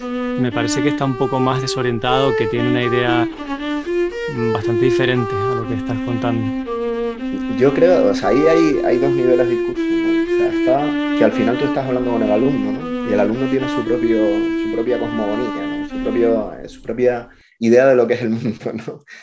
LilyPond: \new Staff \with { instrumentName = "viola" } { \time 4/4 \tempo 4 = 117 b4 d'4 g'2 | a'4 d'8 g'8 e'8 d'16 cis'16 d'8 f'8 | ais'8 a'8 f'4 g'4 c'4~ | c'4 ais4 c'2 |
g'4 f'2 e'4 | f'8 e'8 d'4 c'8 d'8 c'4~ | c'4 b4 c'8 d'8 e'4~ | e'4 d'2 c'4 | }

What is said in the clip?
me parece que está un poco más desorientado, que tiene una idea mm, bastante diferente a lo que estás contando. Yo creo, o sea, ahí hay, hay dos niveles de discurso, ¿no? O sea, está que al final tú estás hablando con el alumno, ¿no? Y el alumno tiene su, propio, su propia cosmogonía, ¿no? Su, propio, eh, su propia idea de lo que es el mundo, ¿no?